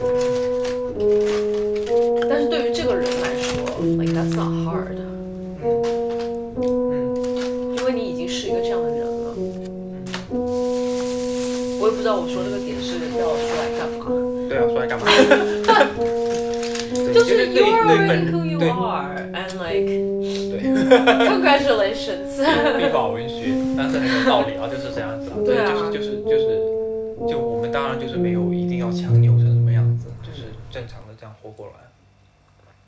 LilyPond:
\new Staff \with { instrumentName = "tuba" } { \time 4/4 \tempo 4 = 64 b4 gis4 ais4 b4 | e4 fis4 ais4 b4~ | b4 ais4 fis4 b4~ | b2 ais4 b8 ais8 |
gis4 ais4 b4 e4 | fis4 g4 c'4 cis'4 | ais4 c'4 cis'4 gis4 | a4 ais4 f4 ais,4 | }